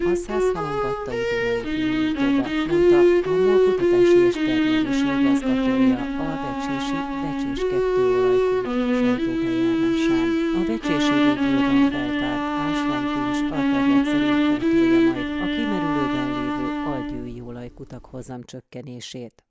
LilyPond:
\new Staff \with { instrumentName = "viola" } { \time 4/4 \tempo 4 = 111 f'8 fis'8 gis'4 ais'4 dis'4 | cis'8 dis'8 f'4 fis'4 f'4 | dis'4 cis'4 c'4 cis'4~ | cis'2 fis'2 |
b4 e'2. | d'4 cis'4 d'2~ | d'4 cis'4 d'4 e'4 | d'1 | }